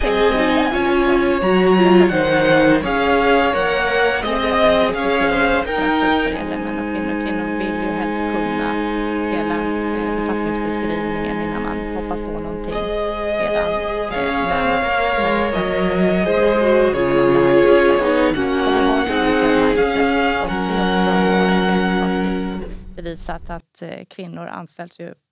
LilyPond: <<
  \new Staff \with { instrumentName = "violin" } { \time 4/4 \tempo 4 = 85 gis''2 ais''4 fis''4 | f''4 fis''4 dis''4 f''4 | g''4 gis''2.~ | gis''1~ |
gis''2 dis''2 | f''2 dis''2 | cis''2 fis''2 | f''4 fis''2. | }
  \new Staff \with { instrumentName = "violin" } { \time 4/4 dis''4 cis''2 c''4 | cis''2 dis''4 cis''8 c''8 | ais'4 c''2.~ | c''1~ |
c''1 | cis''2. c''4 | gis'2 fis'4 gis'4~ | gis'4 ais'2. | }
  \new Staff \with { instrumentName = "viola" } { \time 4/4 gis'8 dis'8 f'4 fis'8 f'8 dis'4 | gis'4 ais'4 gis'2 | dis'1~ | dis'1~ |
dis'2 gis'2~ | gis'4 ais'2 gis'8 fis'8 | f'4. dis'8 cis'4 dis'4 | cis'1 | }
  \new Staff \with { instrumentName = "cello" } { \time 4/4 c'4 cis'4 fis4 dis4 | cis'4 ais4 c'4 cis'4 | dis'4 gis2.~ | gis1~ |
gis1 | cis'8 c'8 ais8 gis8 fis4 gis4 | cis4 cis'8 b8 ais4 c'4 | cis'4 fis2. | }
>>